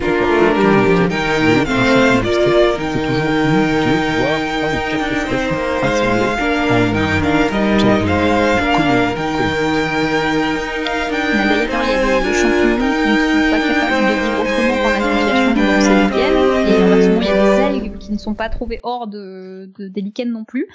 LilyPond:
<<
  \new Staff \with { instrumentName = "violin" } { \time 4/4 \tempo 4 = 108 ais'2 g''4 f''4 | d''4 g''2.~ | g''2~ g''8 f''4.~ | f''8 g''8 f''8 dis''4 f''4.~ |
f''8 g''2. f''8 | g''4 gis''2 g''4~ | g''2 gis''8 g''8 f''4 | g''8 f''8 dis''2 d''4 | }
  \new Staff \with { instrumentName = "violin" } { \time 4/4 f'4 g'4 ais'4 c''4 | ais'1~ | ais'4. c''2 ais'8~ | ais'2~ ais'8 c''4 ais'8~ |
ais'1~ | ais'4 c''4 ais'2~ | ais'4 c''2. | b'4 g'4 a'4 b'4 | }
  \new Staff \with { instrumentName = "viola" } { \time 4/4 d'2 dis'8. d'16 c'4 | f'4 dis'2.~ | dis'2.~ dis'8 d'8~ | d'8 dis'8 d'8 dis'2 d'8~ |
d'8 dis'2.~ dis'8~ | dis'2 f'4 dis'4~ | dis'2. d'8 c'8 | d'4 c'2 g'4 | }
  \new Staff \with { instrumentName = "cello" } { \time 4/4 ais8 a8 g8 f8 dis4 a4 | ais4 dis2.~ | dis8 dis'8 d'8 c'8 ais8 gis4 ais8~ | ais8 dis4 g4 gis4 ais8~ |
ais8 dis2~ dis8 dis'4 | d'4 c'4 d'4 dis'4~ | dis'8 d'8 c'8 ais8 gis2 | g4 c'4 fis4 g4 | }
>>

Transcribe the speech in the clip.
fait, il n'y a aucun lichen qui est un champignon strict. C'est toujours une, deux, voire trois ou quatre espèces assemblées en un, une sorte de colonie cohérente. D'ailleurs, il y a des champignons qui ne sont pas capables de vivre autrement qu'en association dans ces lichens, et inversement, il y a des algues qui ne sont pas trouvées hors de, des lichens non plus.